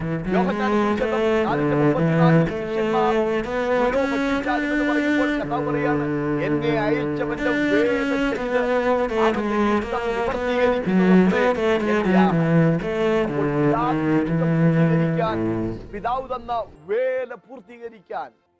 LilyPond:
\new Staff \with { instrumentName = "cello" } { \time 4/4 \tempo 4 = 122 e8 fis8 gis4 a4 d4 | e4 a2 b4 | cis'4 d'2 d4~ | d2. d'4 |
cis'4 b4. a8 gis4 | ais4 b4 fis4 b8 a8 | gis8 fis8 e4 a4 d4 | dis4 e2 a,4 | }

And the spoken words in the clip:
യോഹന്നാന സുവിശേഷം നാലിന്റെ മുപ്പത്തിനാലിൽ ശിഷ്യന്മാർ ഗുരു ഭക്ഷിച്ചാലും എന്ന് പറയുമ്പോൾ കർത്താവ് പറയാണ് എന്നെ അയച്ചവന്റെ വേല ചെയ്ത് അവന്റെ ഇഷ്ടം നിവർത്തീകരിക്കുന്നത് അത്രേ എന്റെ ആഹാരം. അപ്പോൾ പിതാവിന്റെ ഇഷ്ടം പൂർത്തീകരിക്കാൻ പിതാവ് തന്ന വേല പൂർത്തീകരിക്കാൻ